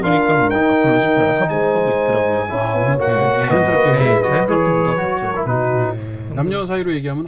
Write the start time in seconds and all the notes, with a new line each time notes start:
0.00 D4 F4 A#4 F5
0.50 D#4 G5
1.00 D#3
1.49 G#3 C5 G#5
2.48 C#4 E4 C#5
2.74 B3
2.98 A#3 F#4 F#5
3.46 B3 B4 D#5
3.73 A#3
3.97 G#3 E4 E5
4.22 F#3 F#4 D#5
4.48 E3 G#4 C#5
4.96 F#3 F#4
5.24 A#4
5.36 E4
5.45 B2 D#4 F#4 B4